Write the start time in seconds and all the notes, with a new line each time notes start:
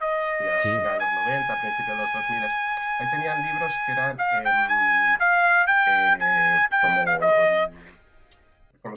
0.00 D#5
0.99 G#5
4.17 F5
4.44 G5
4.68 G#5
5.19 F5
5.67 G5
6.19 G#5
6.70 G5
7.05 F5
7.21 D#5